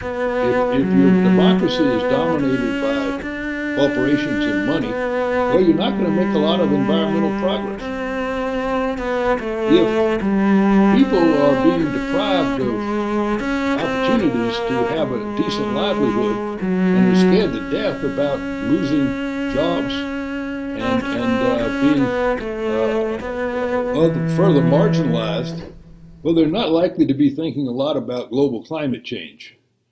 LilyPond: \new Staff \with { instrumentName = "cello" } { \time 4/4 \tempo 4 = 75 b4 fis4 b4 cis'4 | d'2 b4 g4~ | g4.~ g16 c'4. b8 a16~ | a8. g4 c'4 cis'4 gis16~ |
gis8. cis'8 c'8 ais4 gis4~ gis16~ | gis8. fis4 cis'2~ cis'16~ | cis'2 c'16 cis'16 c'8 cis'8 b8 | a4 b4 e2 | }